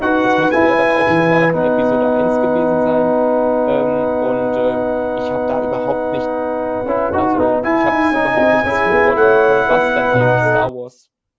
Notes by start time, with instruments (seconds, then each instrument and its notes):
0.00 tuba D#4, trombone F#4, horn B4, trumpet F#5
0.51 trombone E4, tuba E4, trumpet G#5
1.06 tuba E3
1.52 tuba B3, trombone D#4, trumpet F#5
6.85 tuba C#4, trombone E4
7.12 tuba D#4, trombone F#4
7.38 tuba B3, trombone D#4
7.63 trombone E4, tuba E4, trumpet G#5
7.89 tuba D#4
8.11 tuba C#4, trombone D#4, horn D#5
8.38 tuba C4
8.64 tuba C#4, trombone E4, horn G#4
8.90 tuba B3
9.15 tuba A3, horn C#5, trumpet F#5
9.67 tuba B3, horn B4
10.13 tuba B2
10.19 trombone D#4
10.42 horn A4